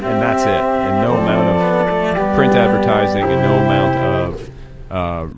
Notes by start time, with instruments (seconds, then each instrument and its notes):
0.00 double bass C4, cello C4, flute G4, clarinet E5
1.08 double bass F3, flute A4, clarinet D5
1.60 cello B3
1.90 cello A3
2.14 double bass G3, cello B3, flute G4
3.21 double bass C3, cello E4, clarinet C5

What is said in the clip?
and that's it. And no amount of print advertising and no amount of uh,